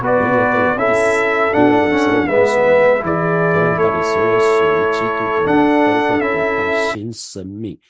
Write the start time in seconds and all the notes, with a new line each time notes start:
0.00 B3 F#4 B4 D5
0.75 C#4 E4 A4 E5
1.52 D4 F#5
1.90 C#4
2.27 G#3 B3 B4 E5
3.00 E3 E4 G#4
3.06 D5
3.76 A3 A4 C#5
5.46 D4 F#5
6.20 C#4 E4 E5